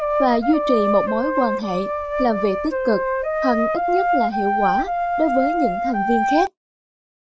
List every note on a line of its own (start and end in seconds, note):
0.00 0.26 D5
0.26 0.39 D#5
0.41 0.52 F5
0.52 1.06 D5
1.06 1.60 C5
1.61 2.70 D5
2.70 3.23 C5
3.23 3.76 D#5
3.76 4.30 F5
4.31 4.85 G5
4.85 5.93 F5
5.93 6.47 G5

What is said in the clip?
và duy trì một mối quan hệ, làm việc tích cực hoặc ít nhất là hiệu quả đối với những thành viên khác.